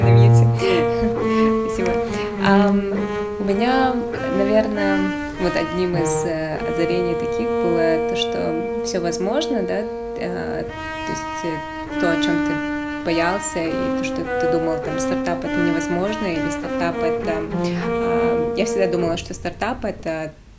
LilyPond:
\new Staff \with { instrumentName = "double bass" } { \time 4/4 \tempo 4 = 101 ais,4 ais4 a4 ais8 gis8 | g4 gis4 ais4 c'4 | d'4 dis'4 dis4 ais4~ | ais1~ |
ais2 dis'2 | d'2 dis'4 c'4 | b4 c'4 d'4 dis'8 d'8 | c'8 ais8 gis8 f8 ais2 | }